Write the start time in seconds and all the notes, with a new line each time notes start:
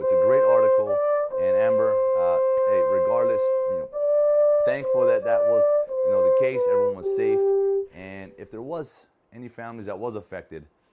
0.00 C5
0.86 D5
1.31 C5
3.92 D5
4.80 C5
5.22 D5
5.88 C5
6.52 B4
7.01 G4